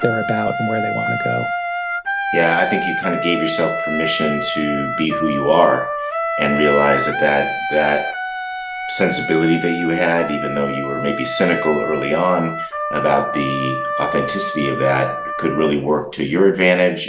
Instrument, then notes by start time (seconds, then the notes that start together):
trumpet
0.00 F5
2.04 G5
3.02 E5
5.09 D5
6.11 E5
7.12 G5
8.13 F#5
10.17 E5
12.71 D5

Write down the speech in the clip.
they're about and where they want to go. Yeah, I think you kind of gave yourself permission to be who you are and realize that that that sensibility that you had, even though you were maybe cynical early on about the authenticity of that, could really work to your advantage